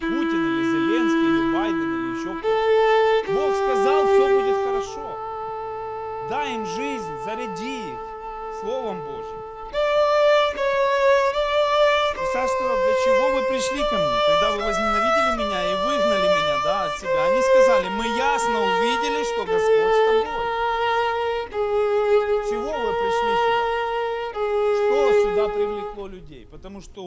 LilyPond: \new Staff \with { instrumentName = "violin" } { \time 4/4 \tempo 4 = 74 e'2. a'4 | g'2 a'2~ | a'1 | d''4 cis''4 d''4 c''4~ |
c''4 d''4 e''4 d''4~ | d''4 c''4 ais'2 | a'4 ais'4. gis'4. | ais'2 gis'2 | }